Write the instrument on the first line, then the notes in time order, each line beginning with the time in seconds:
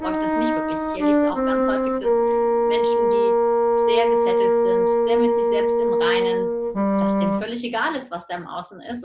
bassoon
0.00 D#4
0.99 D4
1.34 C4
2.02 A#3
6.74 G3